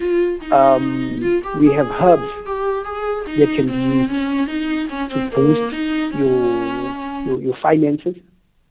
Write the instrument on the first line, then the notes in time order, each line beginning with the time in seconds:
viola
0.00 F4
0.41 D#4
1.21 F4
1.43 G4
1.65 G#4
2.46 G4
2.84 G#4
3.26 D#4
3.68 C4
4.08 C#4
4.47 D#4
4.89 C#4
5.09 C4
5.32 A#3
5.72 D#4
6.10 C#4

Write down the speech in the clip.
um, we have herbs that can be used to boost your, your, your finances.